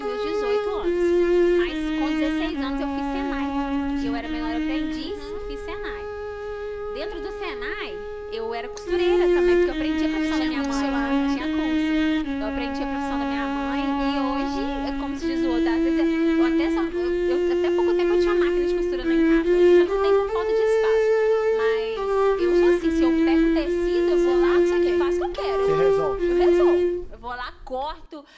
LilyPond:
\new Staff \with { instrumentName = "viola" } { \time 4/4 \tempo 4 = 71 gis'4 f'4 dis'4 cis'4~ | cis'4 dis'4 gis'2~ | gis'2~ gis'8 f'4 dis'8~ | dis'8 cis'4 dis'4 cis'4.~ |
cis'2 e'2 | f'2~ f'8 e'8 f'8 g'8 | a'2 g'8 f'8 e'4 | f'2 g'4 f'4 | }